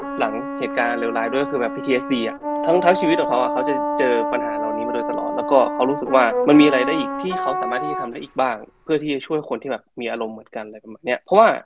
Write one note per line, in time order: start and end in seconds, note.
0.00 2.40 C#4
2.40 6.05 D4
6.07 6.27 C#4
6.27 6.48 B3
6.49 7.29 C#4
7.29 8.10 F#4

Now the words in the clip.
หลังเหตุการณ์เลวร้ายด้วยคือแบบ PTSD อะ ทั้งทั้งชีวิตของเขาอะเขาจะเจอปัญหาเหล่านี้มาโดยตลอด แล้วก็เขารู้สึกว่ามันมีอะไรได้อีกที่เขาสามารถที่จะทำได้อีกบ้าง เพื่อที่จะช่วยคนที่แบบมีอารมณ์เหมือนกันอะไรประมาณนี้เพราะว่า